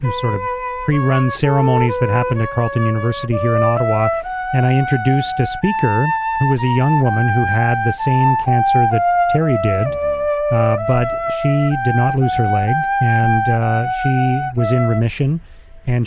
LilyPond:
\new Staff \with { instrumentName = "flute" } { \time 4/4 \tempo 4 = 128 b'2 cis''4 a'4 | b'4 cis''2 d''4 | e''4 fis''2. | a''2 ais''8 a''8 g''4~ |
g''4 a''4 g''4 f''4 | e''4 d''2 e''4~ | e''4 g''4 fis''4 g''4~ | g''4 fis''2 e''4 | }